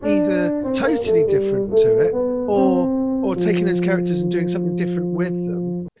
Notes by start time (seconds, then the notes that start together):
0.01 D4
0.64 C4
0.83 A#3
1.06 A3
1.26 G3
1.71 A3
2.12 B3
2.55 C4
3.35 F3